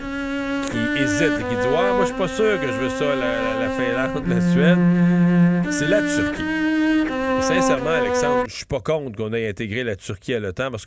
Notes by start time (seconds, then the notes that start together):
0.00 C#4
0.73 D4
1.40 B3
2.10 C4
4.24 F3
5.63 D4
6.36 D#4
7.08 C4
7.78 B3